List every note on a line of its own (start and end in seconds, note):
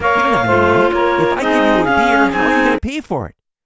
0.00 0.44 A#3
0.00 0.47 A#4
0.00 0.46 C#5
0.00 0.92 F5
0.44 0.90 A3
0.44 1.40 F4
0.44 0.92 C5
0.92 1.38 A#3
0.92 1.40 A#4
0.92 1.38 C#5
1.38 1.84 C4
1.38 1.87 D#4
1.38 2.78 G#4
1.38 1.84 D#5
1.84 2.33 C#4
1.84 2.32 C#4
1.84 2.31 F5
2.31 2.78 C4
2.31 2.78 D#4
2.31 2.77 G#5